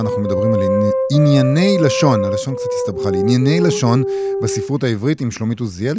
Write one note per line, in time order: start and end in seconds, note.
0.00 0.22 B4
0.22 1.12 C5
1.12 1.56 D5
1.56 2.46 C5
2.48 2.92 B4
2.92 3.37 G4
3.37 3.82 G#4
3.82 4.72 G4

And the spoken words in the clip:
אנחנו מדברים על עני- ענייני לשון, הלשון קצת הסתבכה לי, ענייני לשון בספרות העברית עם שלומית עוזיאל,